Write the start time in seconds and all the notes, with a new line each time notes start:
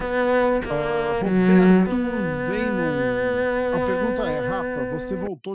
0.00 B3
0.65 A#3
1.25 F#3
1.86 B3